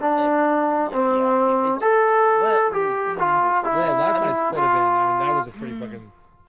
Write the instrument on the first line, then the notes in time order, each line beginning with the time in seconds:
trombone
0.00 D4
0.91 C4
1.81 A4
2.72 G4
3.19 F4
3.64 E4
4.55 F4